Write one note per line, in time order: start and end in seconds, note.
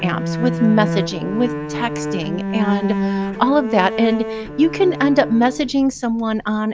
0.00 1.10 E3
1.10 2.21 D3
2.23 3.34 G3
3.34 4.45 A3
4.47 5.58 D3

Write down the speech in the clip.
apps, with messaging, with texting, and all of that. And you can end up messaging someone on